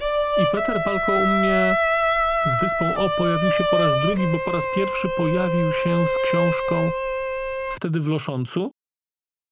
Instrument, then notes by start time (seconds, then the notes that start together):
violin
0.00 D5
0.56 E5
2.95 D5
4.17 C5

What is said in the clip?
i Peter Balko u mnie z Wyspą O pojawił się po raz drugi, bo po raz pierwszy pojawił się z książką wtedy w Loszącu,